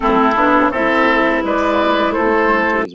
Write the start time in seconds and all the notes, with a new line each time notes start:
0.00 A3 C4 E4 A4
0.35 B3 D4
0.71 C4 E4 A4 E5
1.44 G#3 B4 D5
2.12 A3 A4 C5